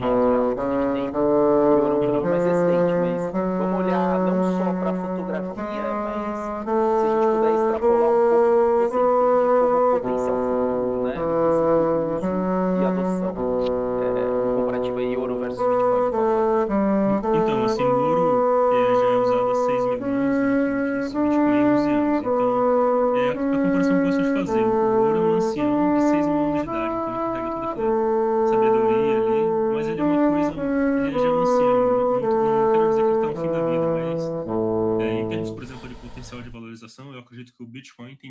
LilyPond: \new Staff \with { instrumentName = "bassoon" } { \time 4/4 \tempo 4 = 54 b,8 cis8 d4 f4 fis4~ | fis4 gis4 a4 ais4 | b4 b,4 e4 fis4 | b,2 b8 a8 g8 a8 |
b2 cis'4 d'4 | b4 cis'4 a4 d'4 | e'4 a2 d'8 cis'8 | b4 a4 e4 a,4 | }